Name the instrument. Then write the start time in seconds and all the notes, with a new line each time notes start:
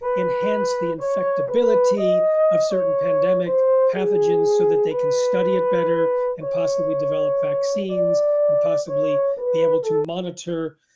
horn
0.01 B4
0.98 C#5
1.48 B4
1.97 D#5
2.70 C#5
3.45 C5
3.94 G#4
4.90 B4
6.40 C#5
7.88 D5
8.87 C#5
9.37 B4
9.83 A4